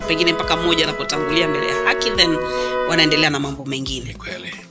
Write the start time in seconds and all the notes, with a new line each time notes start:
0.00 G#3 G#4 B4 E5
1.10 A#3 F#4 C#5
2.17 B3 B4 D#5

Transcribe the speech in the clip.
Pengine mpaka mmoja anapotangulia mbele ya haki then wanaendelea na mambo mengine.